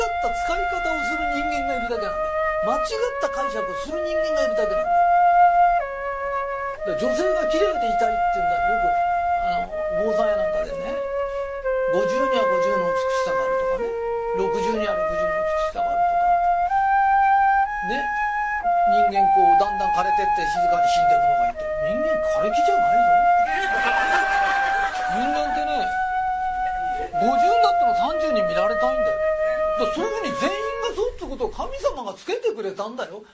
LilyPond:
\new Staff \with { instrumentName = "flute" } { \time 4/4 \tempo 4 = 62 f''2 dis''4 cis''4 | dis''4 f''4 cis''4 dis''4 | f''2 dis''4 cis''4 | c''2~ c''16 ais'4 dis''8.~ |
dis''16 f''4 g''4 gis''4 f''8 g''16~ | g''16 gis''4 f''4 dis''4 f''8.~ | f''16 g''4. fis''2~ fis''16 | f''4 dis''2 cis''4 | }